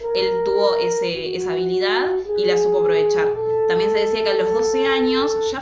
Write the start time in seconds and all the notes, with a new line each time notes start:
0.00 A#4
1.14 F#4
2.25 G#4
3.35 A4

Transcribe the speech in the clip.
Él tuvo esa habilidad y la supo aprovechar. También se decía que a los 12 años ya